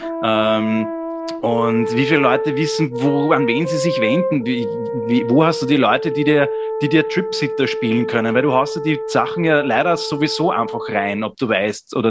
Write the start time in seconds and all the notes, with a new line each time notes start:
0.00 E4
1.47 A4
2.91 A#4
3.63 C5
4.39 A#4
5.86 A4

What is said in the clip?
Ähm, und wie viele Leute wissen, wo, an wen sie sich wenden? Wie, wie, wo hast du die Leute, die dir, die dir Tripsitter spielen können? Weil du hast ja die Sachen ja leider sowieso einfach rein, ob du weißt oder